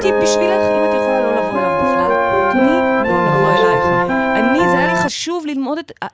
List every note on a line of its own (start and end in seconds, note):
0.00 1.51 G#3
0.00 1.54 D#4
0.00 1.53 C5
0.00 2.05 G#5
1.51 1.76 C#4
1.51 2.56 F4
1.51 2.54 C#5
1.80 2.05 C4
2.05 2.30 A#3
2.05 3.03 G5
2.31 2.53 G3
2.53 3.04 C4
2.53 3.07 E4
2.53 5.08 C5
3.03 3.32 F3
3.03 4.08 F4
3.03 4.05 A5
3.32 3.56 G3
3.56 3.81 A3
3.83 4.07 F3
4.07 4.58 C4
4.07 4.57 E4
4.07 4.58 G5
4.57 5.08 F3
4.57 4.82 F4
4.57 5.08 A5
4.83 5.08 E4